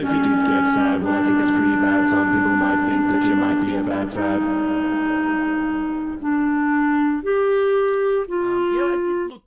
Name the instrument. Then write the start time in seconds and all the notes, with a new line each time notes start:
clarinet
0.00 C#4
1.00 D4
4.11 D#4
6.19 D4
7.22 G4
8.27 F4